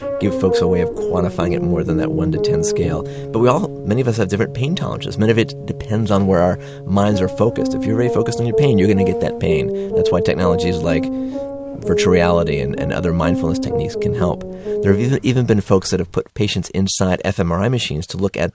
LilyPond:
\new Staff \with { instrumentName = "tuba" } { \time 4/4 \tempo 4 = 127 cis'8 c'8 ais4 gis8 fis8 f4 | dis4 gis4 cis2~ | cis1~ | cis2. cis'4 |
c'4 ais4 a4 ais4 | g4 a4 ais4 c'4 | cis'4 gis2 cis'4 | c'4 ais8 gis8 fis4 gis4 | }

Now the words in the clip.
give folks a way of quantifying it more than that one to ten scale. But we all, many of us have different pain tolerances. Many of it depends on where our minds are focused. If you're very focused on your pain, you're going to get that pain. That's why technologies like virtual reality and, and other mindfulness techniques can help. There have even been folks that have put patients inside fMRI machines to look at